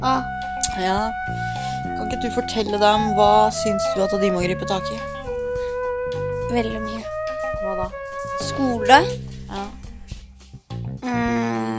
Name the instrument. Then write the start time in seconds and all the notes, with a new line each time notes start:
flute
0.00 F#5
2.65 G#5
3.07 F#5
3.52 E5
3.94 D#5
4.38 C#5
5.24 B4
6.55 C#5
7.01 D#5
7.90 C#5
8.75 B4